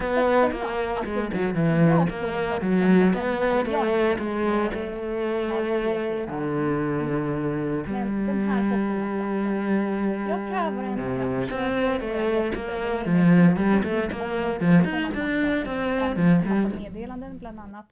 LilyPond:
\new Staff \with { instrumentName = "cello" } { \time 4/4 \tempo 4 = 115 b4 ais4 gis8 fis8 e4 | ais4 fis4 b4 a4 | gis4 a2. | d2. g4~ |
g1~ | g4 c4 c'4 a4 | ais4 f4 g8 a8 ais4 | f8 dis'8 d'4 c'4 f8 g8 | }